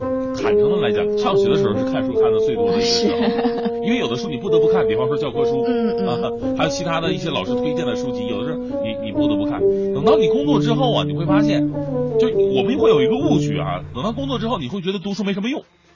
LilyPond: \new Staff \with { instrumentName = "tuba" } { \time 4/4 \tempo 4 = 141 c'4 gis2 g4 | c'4 a4 ais2~ | ais2~ ais8 a4.~ | a8 ais2~ ais8 c'8 cis'8~ |
cis'8 fis4 b2~ b8~ | b8 cis'4 d'4 g4 a8~ | a8 d2 d'4 cis'8 | b8 a8 g4 a4 d4 | }